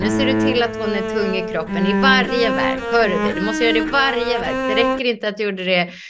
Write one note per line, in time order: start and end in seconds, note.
0.00 0.56 A2
0.56 1.67 A3
1.67 2.23 G3
2.27 2.78 C4
2.78 3.03 A#3
3.03 3.31 G#3
3.32 3.88 D#4
3.89 4.44 A#3
4.45 4.99 C4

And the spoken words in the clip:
Nu ser du till att hon är tung i kroppen i varje verk. Hör du det? Du måste göra det i varje verk. Det räcker inte att du gjorde det